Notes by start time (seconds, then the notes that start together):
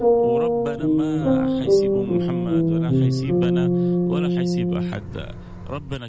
0.00 A#3
0.79 D#3
1.23 C4
1.66 G3
2.09 F3
2.47 E3
2.88 C3
3.27 F3